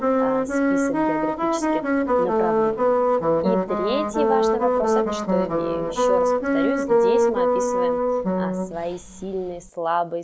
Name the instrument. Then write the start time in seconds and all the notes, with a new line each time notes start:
bassoon
0.00 C4
0.48 C#4
0.92 D#4
1.37 E4
1.60 D#4
1.82 C#4
2.06 B3
2.26 A3
2.76 B3
3.20 E3
3.43 F#3
3.67 G#3
4.12 A3
4.58 B3
4.81 A3
5.05 G#3
5.26 F#3
5.48 E3
5.94 B3
6.41 C#4
6.88 A#3
7.32 B3
8.23 F#3